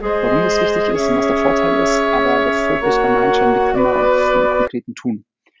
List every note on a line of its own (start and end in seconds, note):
0.00 0.92 G#3
0.00 2.81 G#4
0.00 0.93 C5
0.00 0.95 D#5
0.92 2.79 C#4
0.92 3.74 C#5
0.92 2.82 E5
2.80 3.74 A#3
2.80 4.68 F#4
2.80 3.74 F#5
3.74 4.68 B3
3.74 4.68 B4
3.74 4.67 D5